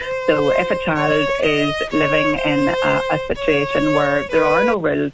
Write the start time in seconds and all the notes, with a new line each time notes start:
0.00 C5
0.95 C#5
1.42 D#5
1.90 C#5
2.36 C5
3.35 C#5
4.29 B4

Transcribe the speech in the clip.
So if a child is living in a, a situation where there are no rules